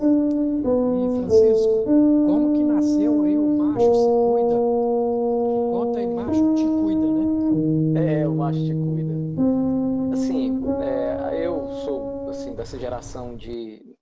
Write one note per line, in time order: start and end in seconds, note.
0.00 0.62 D4
0.64 1.26 B3
1.28 1.86 A3
1.86 3.73 D4
3.76 6.26 A#3
6.27 7.51 D#4
7.51 9.37 D#3
9.37 10.62 C4
10.64 12.52 C#4